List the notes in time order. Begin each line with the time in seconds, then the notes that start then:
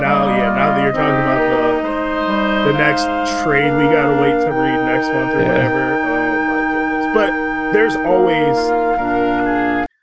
0.00 G3 A#3 D#4 D#5
0.43 F4
0.90 C4 D#4 G4
1.36 A#3
1.82 G#3 C5
2.26 G3
2.72 G#3 F5
3.60 A#3 D4 A#4
4.49 D#3 D#4 G5
8.07 A#3 F5
8.54 F4
8.96 A#2 D4 A#4
9.45 G#4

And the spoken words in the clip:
now, yeah, now that you're talking about the the next trade, we got to wait to read next month or Yeah. whatever. Oh my goodness! But there's always